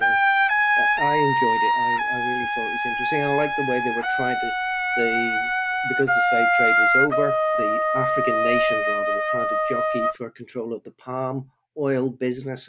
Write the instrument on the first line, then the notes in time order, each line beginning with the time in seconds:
trumpet
0.00 G5
0.49 G#5
0.98 A#5
1.98 G#5
4.02 F#5
6.06 F5
7.10 D#5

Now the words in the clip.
Uh, uh, I enjoyed it. I, I really thought it was interesting. I liked the way they were trying to the because the slave trade was over. The African nations, rather, were trying to jockey for control of the palm oil business